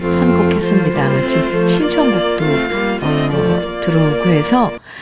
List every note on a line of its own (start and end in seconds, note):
0.00 0.60 F2
0.00 0.91 A3
0.00 0.61 C4
0.00 0.60 F4
0.60 0.90 F3
0.60 4.78 F4
0.60 1.80 C5
0.92 1.22 G3
0.92 1.20 A#3
1.20 1.52 A3
1.20 1.50 C4
1.51 1.81 F3
1.51 1.81 A3
1.80 2.41 A#3
1.80 2.40 A#3
1.80 2.39 D5
2.39 2.70 A3
2.39 2.70 C4
2.39 2.99 F5
2.70 2.99 G3
2.70 3.00 A#3
2.99 3.29 A3
2.99 3.31 C4
2.99 3.29 D#5
3.29 3.62 F3
3.29 3.60 A3
3.29 4.78 D5
3.60 4.78 A#3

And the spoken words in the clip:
선곡했습니다. 마침 신청곡도 어, 들어오고 해서